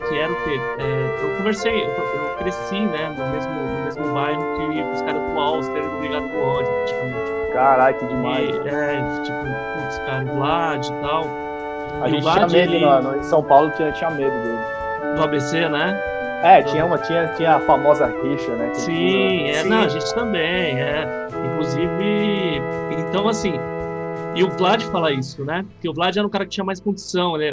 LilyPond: <<
  \new Staff \with { instrumentName = "trumpet" } { \time 4/4 \tempo 4 = 76 d''4 e''4 f''4 g''4~ | g''4 f''2 e''4~ | e''2. fis''4 | g''4 fis''2.~ |
fis''4 g''4 a''4 fis''4 | g''4 a''8 g''8 fis''4 e''4~ | e''4 fis''2 e''4~ | e''1 | }
  \new Staff \with { instrumentName = "horn" } { \time 4/4 ais'2 c''4 d''4 | c''8 ais'8 a'4 g'4. a'8 | b'4 a'2.~ | a'1~ |
a'2 cis''4 d''4~ | d''4 e''4 b'2 | e''2 dis''4 b'4~ | b'1 | }
  \new Staff \with { instrumentName = "trombone" } { \time 4/4 f'4 g'4 f'2 | e'4 f'4 d'4 c'4 | b4 cis'8 d'8 e'8 cis'8 d'4 | e'4 d'2. |
fis'4 e'4 a'2 | b'4 a'2 g'8 fis'8~ | fis'8 g'8 c''4 b'8 a'8 gis'4~ | gis'1 | }
  \new Staff \with { instrumentName = "tuba" } { \time 4/4 ais4 a8 g8 a4 ais4 | c'4 d'4 b4 c'4 | gis4 a8 b8 cis'8 a8 d'4 | cis'4 d'2 d4 |
d'4 cis'4 a4 d'4 | cis'8 b8 cis'4 dis'4 e'8 d'8 | c'8 b8 a4 b4 e4~ | e1 | }
>>